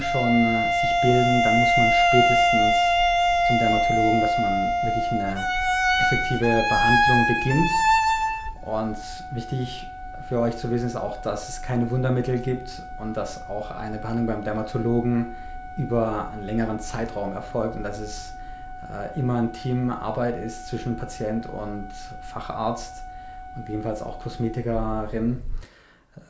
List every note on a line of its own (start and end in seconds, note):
0.00 5.34 F5
5.34 6.41 F#5
6.41 7.49 G#5
7.49 8.54 A5
8.54 24.61 F#5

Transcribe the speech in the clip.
schon äh, sich bilden, dann muss man spätestens zum Dermatologen, dass man wirklich eine effektive Behandlung beginnt. Und wichtig für euch zu wissen ist auch, dass es keine Wundermittel gibt und dass auch eine Behandlung beim Dermatologen über einen längeren Zeitraum erfolgt und dass es äh, immer ein Teamarbeit ist zwischen Patient und Facharzt und gegebenenfalls auch Kosmetikerin